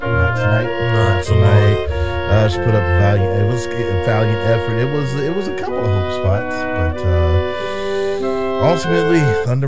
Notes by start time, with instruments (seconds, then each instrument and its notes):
0.00 tuba A#2, horn C#4, oboe F4, clarinet A#4
0.33 horn D#4, clarinet C5
0.61 tuba A#3, horn F4, oboe A#4, clarinet C#5
1.24 tuba A3, horn F#4, oboe C5, clarinet D#5
1.87 tuba A#3, horn F4, oboe A#4, clarinet C#5
2.50 tuba F3, oboe A4, clarinet C5
3.15 tuba A#3, oboe A#4, clarinet C#5
5.04 tuba F#3, horn F#4
5.65 tuba B3, oboe B4, clarinet D#5
6.30 horn D#4, oboe F#4, clarinet B4
6.91 horn F#4, oboe B4, clarinet D5
7.59 tuba G3, horn G4
8.18 tuba C4, oboe C5, clarinet E5
8.82 tuba A3, horn A4, clarinet F#5